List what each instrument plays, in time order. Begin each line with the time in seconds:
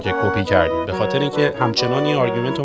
0.00 bassoon A#3, saxophone C#4 C#5, clarinet F#5
0.43 bassoon B3, saxophone D#4 B4, clarinet D#5
0.66 saxophone E4
0.86 bassoon F#3, saxophone F#4 A#4, clarinet C#5
1.30 bassoon D3, clarinet B4, saxophone B4
1.52 bassoon C#3, saxophone E4 A#4, clarinet C#5
1.73 bassoon B2, saxophone F#4 B4, clarinet D5
2.00 bassoon B3
2.17 bassoon F#3, saxophone A#4, clarinet C#5
2.42 saxophone E4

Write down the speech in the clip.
که کپی کردین. به خاطر اینکه همچنان این argument رو